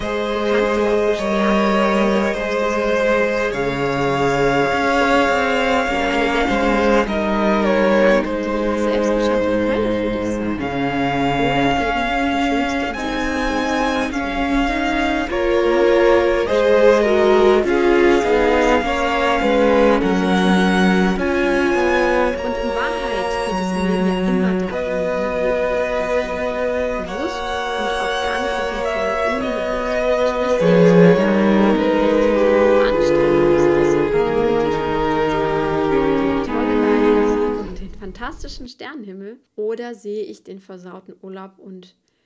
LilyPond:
<<
  \new Staff \with { instrumentName = "violin" } { \time 4/4 \tempo 4 = 51 dis''2. f''4~ | f''2 dis''8 cis''8 c''4~ | c''4 f''2 gis''4 | f''4 cis''4 dis''4 f''4~ |
f''4 fis''4 gis''4 ais''4~ | ais''4 dis''2 fis''4~ | fis''8 e''8 dis''4 cis''4 b'4~ | b'4 ais'2 gis'4 | }
  \new Staff \with { instrumentName = "violin" } { \time 4/4 c''4 cis''4 c''4 cis''4~ | cis''4. c''8 ais'4 gis'4~ | gis'1~ | gis'4 ais'4 c''8 ais'8 gis'4 |
cis''8 b'8 ais'4 cis''2~ | cis''4 b'2 cis''4~ | cis''4. b'4 ais'4 g'8 | gis'2 g'4 dis'4 | }
  \new Staff \with { instrumentName = "viola" } { \time 4/4 gis'4 ais'4 gis'2~ | gis'4 cis'4 dis'2~ | dis'4 cis'2 dis'4 | cis'8 dis'8 f'4 gis'8 fis'8 f'8 dis'8 |
cis'2 f'4 fis'4~ | fis'1~ | fis'2 gis'8 dis'4. | f'4 ais8 dis'4 cis'8 b4 | }
  \new Staff \with { instrumentName = "cello" } { \time 4/4 gis4 g4 gis4 cis4 | cis'8 c'8 ais8 gis8 g4 gis4 | gis,4 cis4 cis'4 c'4 | cis'4 ais4 gis4 cis'8 b8 |
ais8 gis8 fis4 cis'8 b8 ais4 | fis4 b2 ais4~ | ais4 b4 f8 g8 gis4 | d4 dis2 gis4 | }
>>